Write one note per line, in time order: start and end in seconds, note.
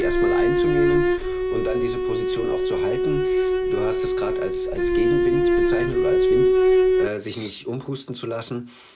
0.00 1.18 F4
1.20 4.73 F#4
4.76 5.91 F4
5.91 7.07 F#4